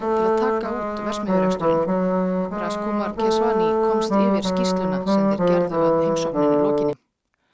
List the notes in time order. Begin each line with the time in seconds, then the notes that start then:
0.00 A3
0.62 G#3
1.27 F#3
1.59 E3
1.86 F#3
2.49 G#3
3.16 A3
4.09 G3
4.43 F#3
5.05 G3
5.37 F3
5.69 E3
6.32 D3